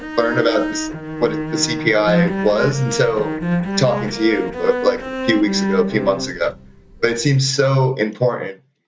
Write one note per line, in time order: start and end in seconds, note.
0.00 0.90 D#4
0.93 2.05 D#3
2.05 2.28 F3
2.28 2.50 G3
2.50 2.71 G#3
2.71 3.17 A#3
3.18 3.41 D#3
3.41 3.63 F3
3.64 3.86 G3
3.86 4.08 G#3
4.09 4.53 A#3
4.53 4.98 B3
5.00 5.44 C4
5.44 5.89 G3
5.89 6.34 C3